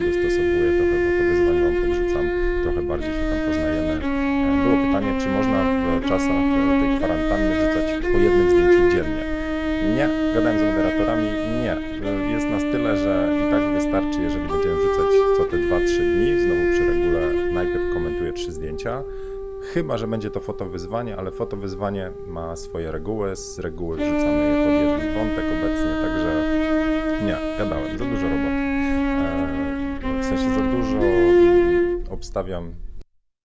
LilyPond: \new Staff \with { instrumentName = "viola" } { \time 4/4 \tempo 4 = 60 f'2. dis'4 | cis'4 c'4 cis'4 dis'4 | f'4 dis'2. | d'2~ d'8 g'4 f'8~ |
f'2~ f'8 g'4.~ | g'1 | d'4 dis'2. | cis'2 c'4 f'4 | }